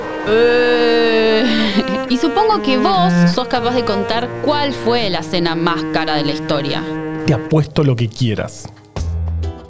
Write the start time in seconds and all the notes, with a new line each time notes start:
0.00 D#4
1.26 D4
1.71 C4
2.08 A#3
2.53 G#3
2.95 F3
3.33 A#3
4.16 A#2
5.00 D#3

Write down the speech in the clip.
Eh, y supongo que vos sos capaz de contar cuál fue la cena más cara de la historia. Te apuesto lo que quieras.